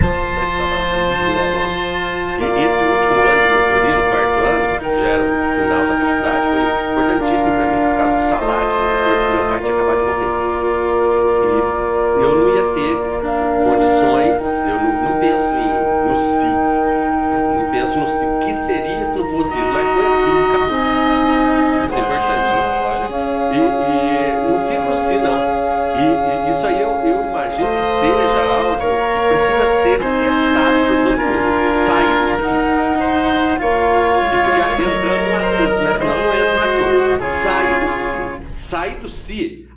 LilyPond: <<
  \new Staff \with { instrumentName = "flute" } { \time 4/4 \tempo 4 = 50 a''2 f''2 | g''2 f''4 dis''4 | d''2. f''4 | g''1 |
ais''4~ ais''16 gis''4 fis''4 f''8.~ | f''1~ | f''4 gis''2 fis''4 | f''4 dis''2 cis''4 | }
  \new Staff \with { instrumentName = "oboe" } { \time 4/4 c''2 d''2 | ais'2. c''4 | ais'1~ | ais'1~ |
ais'16 dis''2 c''4 cis''8.~ | cis''2. dis''4 | cis''4 c''4 ais'4. c''8 | cis''4. c''16 ais'16 c''4 gis'4 | }
  \new Staff \with { instrumentName = "cello" } { \time 4/4 f'1 | dis'2 f'2~ | f'2. d'4 | dis'1~ |
dis'16 fis'4 dis'4 gis'4.~ gis'16~ | gis'2. c''4 | ais'4 dis'4 f'4 dis'4 | f'4 ais'4 gis'8 fis'8 f'4 | }
  \new Staff \with { instrumentName = "bassoon" } { \time 4/4 f2 ais2 | dis4 dis'4 d'4 a4 | ais1 | dis1~ |
dis16 dis'4 c'4 gis4 cis'8.~ | cis'2. a4 | ais4 c'4 d'4 dis'4 | ais8 gis8 fis4 gis4 cis4 | }
>>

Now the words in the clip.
lecionando. É muito, muito bom. bom. E esse último ano de monitoria, no quarto ano, que já era o final da faculdade, foi importantíssimo para mim, por causa do salário de monitor, porque meu pai tinha acabado de morrer. E eu não ia ter condições, eu não, não penso em no si. Uhum. Não penso no. O que seria se não fosse isso? Mas foi aquilo e acabou. Isso Ótimo, é importante. Né? Olha E, e não fico no si, não. E, e, isso aí eu, eu imagino que seja algo que precisa ser testado por todo mundo. Sair do si. Fica Porque entrando no assunto, né? É. Senão eu não entro no assunto. Uhum. Sair do si. Sair do si